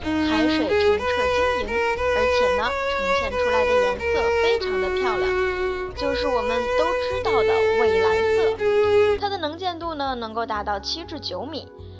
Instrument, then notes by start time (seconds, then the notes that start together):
violin
0.03 D#4
0.68 G#4
0.98 B4
1.67 A#4
1.96 B4
2.64 C#5
3.30 B4
3.99 A#4
4.59 F#4
5.96 B4
7.23 A4
8.58 G#4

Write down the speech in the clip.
海水澄澈晶莹，而且呢，呈现出来的颜色非常的漂亮，就是我们都知道的蔚蓝色。它的能见度呢，能够达到七至九米。